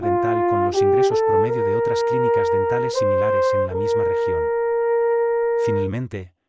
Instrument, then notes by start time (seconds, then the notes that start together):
horn
0.01 F4
0.73 G4
1.10 A4
1.47 A#4
2.94 C5
3.70 A#4